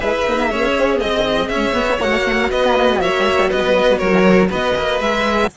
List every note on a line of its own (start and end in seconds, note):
0.00 0.23 E4
0.00 1.97 G#4
0.00 0.49 B4
0.00 0.99 E5
0.26 0.51 D#4
0.50 1.00 C#4
0.50 1.00 C#5
0.99 1.49 C4
0.99 1.48 D#5
0.99 1.51 D#5
1.48 1.73 C#4
1.48 2.50 C#5
1.48 1.98 E5
1.73 1.98 B3
2.01 2.51 A#3
2.01 5.01 F#4
2.01 2.50 F#5
2.50 2.99 B3
2.50 3.00 B4
2.50 3.00 D#5
2.99 3.49 A#3
2.99 3.49 C#5
2.99 3.50 E5
3.49 4.01 B3
3.49 3.98 B4
3.49 3.98 D#5
3.98 4.50 F#3
3.98 4.48 A#4
3.98 4.48 C#5
4.50 4.75 B3
4.50 5.47 B4
4.50 5.01 D#5
4.75 5.00 A#3
5.00 5.47 G#3
5.00 5.47 G#4
5.00 5.47 E5